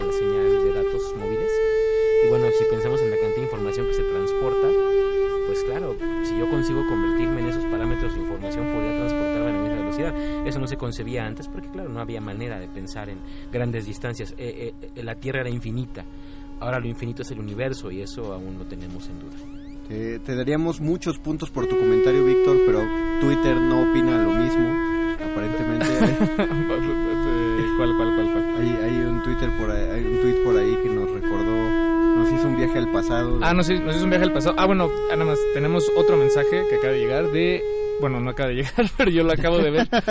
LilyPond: \new Staff \with { instrumentName = "viola" } { \time 4/4 \tempo 4 = 50 g'4 a'2 g'4~ | g'4 e'2 d'4~ | d'4 cis'2.~ | cis'1~ |
cis'2 fis'4 e'4~ | e'4 dis'4 e'2~ | e'4 fis'4 e'2 | dis'4 gis'2. | }